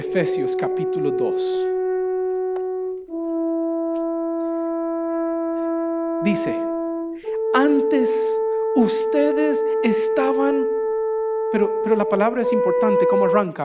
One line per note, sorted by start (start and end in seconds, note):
0.00 3.08 F#4
3.08 7.22 E4
7.23 12.40 A4
12.40 13.44 B4